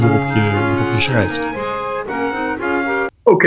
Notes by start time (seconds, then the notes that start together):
0.00 C#3 C#4 G#4 F5
0.27 D#4
0.51 C#4 F4
0.76 F#5
1.01 C4 D#4 G#5
1.27 A#3 A#4
1.53 G#3 G#4 C5
2.07 A#3 C#4 A#4 F#5
2.31 C4 D#4
2.57 C#4 F4 G#4 F5
2.84 G4 A#4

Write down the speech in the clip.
waarop je, waarop je schrijft. Oké.